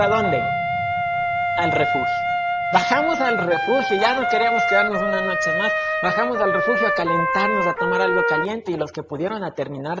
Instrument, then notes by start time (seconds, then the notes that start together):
trumpet
0.00 F5
3.49 G5
4.21 F5
4.92 D#5
6.34 D5
7.06 C5
7.77 A#4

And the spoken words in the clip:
a dónde? Al refugio. Bajamos al refugio, ya no queríamos quedarnos una noche más. Bajamos al refugio a calentarnos, a tomar algo caliente y los que pudieron a terminar